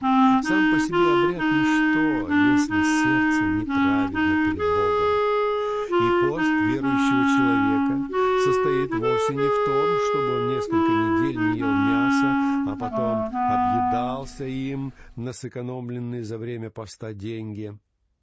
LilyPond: \new Staff \with { instrumentName = "clarinet" } { \time 4/4 \tempo 4 = 135 c'4 dis'4 f'4 dis'4~ | dis'4 d'4 dis'2~ | dis'16 cis'4 dis'4 gis'4.~ gis'16~ | gis'4~ gis'16 f'4 dis'4 cis'8.~ |
cis'2~ cis'16 fis'4.~ fis'16 | e'16 a'8. gis'2. | e'4. dis'8 cis'2~ | cis'8. b16 a4 b2 | }